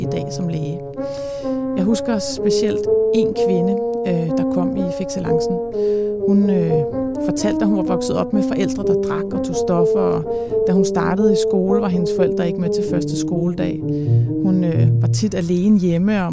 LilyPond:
\new Staff \with { instrumentName = "tuba" } { \time 4/4 \tempo 4 = 126 cis2 cis'4 c'4 | cis'4 gis4 a4 ais4~ | ais4 c'4 cis'4 ais4 | gis4 g8 gis8 ais8 c'8 d'8 dis'8~ |
dis'8 b4 c'4 g4 c'8 | ais8 a4 ais8 a8 g4 a8~ | a8 ais8 gis8 g4 gis8 d8 dis8 | f8 dis8 d8 ais,8 dis4 ais,4 | }